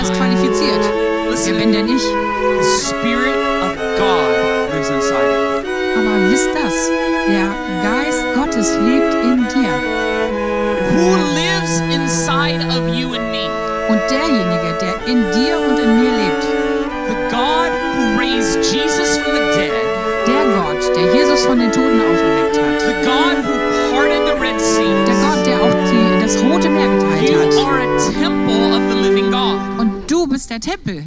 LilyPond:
<<
  \new Staff \with { instrumentName = "violin" } { \time 4/4 \tempo 4 = 64 cis''2 b'4 e''4 | fis''4 e''4 fis''4 gis''4 | fis''4 e''4 fis''4 gis''4~ | gis''2 e''2 |
fis''2 g''2 | fis''4 e''4 d''4 e''4 | fis''4 e''8 d''8 cis''4 d''8 cis''8 | b'4 a'8 b'8 g'2 | }
  \new Staff \with { instrumentName = "violin" } { \time 4/4 a'2 b'4 cis''4 | dis''4 cis''4 b'2~ | b'4 gis'4 b'2~ | b'2 cis''2 |
a'2 b'4. a'8~ | a'8 d''8 cis''4 b'4 a'4~ | a'4 gis'4 a'2~ | a'8 g'4 fis'8 d'4 g'4 | }
  \new Staff \with { instrumentName = "viola" } { \time 4/4 fis'4 e'4. fis'8 gis'4 | a'4 gis'4 fis'4 e'4 | dis'4 e'4 dis'4 e'4~ | e'1 |
d'2. e'4 | d'8 a'4 g'8 fis'4 e'4 | d'8 cis'8 d'4 e'4 d'4~ | d'2 b2 | }
  \new Staff \with { instrumentName = "cello" } { \time 4/4 fis8 gis8 a4 gis4 cis'4 | c'4 cis'4 dis'4 e'4 | b4 cis'4 b8 a8 gis8 fis8 | e2 a2 |
d'4 cis'4 b4 cis'4 | d'4 a4 b4 cis'4 | d'4 b4 a8 g8 fis4 | g4 d4 g2 | }
>>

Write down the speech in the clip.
ist I? qualifiziert. Listen Wer bin denn ich? The Spirit of God lives inside of you. Aber wisst das, der Geist Gottes lebt in dir. Who lives inside of you and me? Und derjenige, der in dir und in mir lebt, The God who raised Jesus from the dead, der Gott, der Jesus von den Toten auferweckt hat, the God who parted the Red Sea, der Gott, der auch die, das Rote Meer geteilt you hat. are a temple of the living God. Und du bist der Tempel